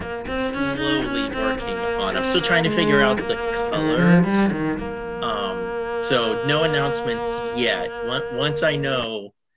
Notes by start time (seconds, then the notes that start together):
0.00 A#3
0.27 C4
0.54 C#4
0.77 D#4
1.05 C#4
1.33 C4
1.58 A#3
2.13 C4
2.38 A#3
2.64 G#3
3.20 A#3
3.75 D#3
3.97 F3
4.23 G3
4.51 D#3
4.78 A#3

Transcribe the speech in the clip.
slowly working on. I'm still trying to figure out the colors. Um, so no announcements yet. Once I know